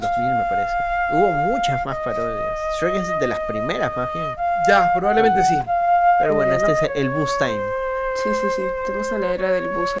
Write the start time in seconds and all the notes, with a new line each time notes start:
0.00 F5
1.88 D#5
4.37 F5
5.00 F#5
5.66 F5
6.23 D#5
6.87 C#5
7.47 C5
9.36 C#5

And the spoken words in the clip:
2000, me parece. Hubo muchas más parodias. Shrek es de las primeras, más bien. Ya, probablemente sí. Pero bueno, Ya, este no- es el Boost Time. Sí, sí, sí, estamos en la era del bus a